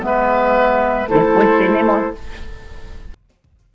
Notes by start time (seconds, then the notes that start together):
0.00 G#3 B3 B4 E5
1.05 A3 E4 A4 C5